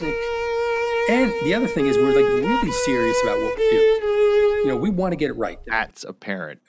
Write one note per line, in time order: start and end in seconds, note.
0.00 1.77 A#4
1.77 2.42 G#4
2.42 2.65 A#4
2.67 3.56 B4
3.57 4.01 A4
4.01 4.89 G#4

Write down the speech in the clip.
Like, and the other thing is, we're like really serious about what we do. You know, we want to get it right That's apparent.